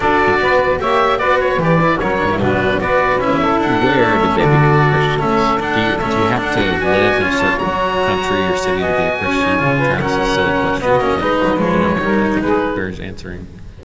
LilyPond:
<<
  \new Staff \with { instrumentName = "oboe" } { \time 4/4 \tempo 4 = 150 d''2 e''4 d''8 cis''8 | d''4 cis''4 b'4 d''4 | e''4 fis''4 e''4 d''4~ | d''4 e''4 fis''4 e''4 |
fis''4 gis''4. a''8 ais''4~ | ais''2 gis''2~ | gis''4 fis''2 dis''4~ | dis''4 cis''2 b'4 | }
  \new Staff \with { instrumentName = "saxophone" } { \time 4/4 a'4 b'4 cis''4 b'4~ | b'4 ais'4 fis'4 b'4~ | b'8 a'2.~ a'8~ | a'1~ |
a'4 d''4 cis''2~ | cis''2 dis''4 cis''4~ | cis''8 b'8 ais'2 fis'4 | b'2 ais'4 gis'4 | }
  \new Staff \with { instrumentName = "cello" } { \time 4/4 fis'2 g'4 fis'4 | g'8 e'8 cis'8 d'16 e'16 d'4 fis'4 | e'4. d'4 cis'8 fis'4~ | fis'4 cis'4 d'4 cis'4 |
d'8 fis'4. f'4 fis'4~ | fis'2.~ fis'8 dis'8 | f'4 cis'2 b8 cis'8 | dis'4 gis4 dis'2 | }
  \new Staff \with { instrumentName = "double bass" } { \time 4/4 d'4 b4 ais4 b4 | e4 fis4 b,4 b4 | cis'4 d'4 a4 d4~ | d4 a4 d'4 a4 |
d'4 b4 cis'4 fis4~ | fis2 b4 cis'4 | cis4 fis2 b8 ais8 | gis8 fis8 f4 g4 gis4 | }
>>